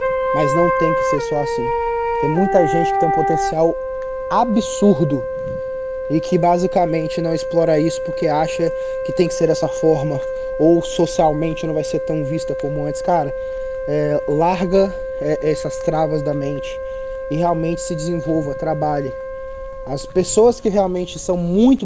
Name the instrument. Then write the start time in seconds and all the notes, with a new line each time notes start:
flute
0.00 C5
1.17 A#4
2.35 G4
3.55 C5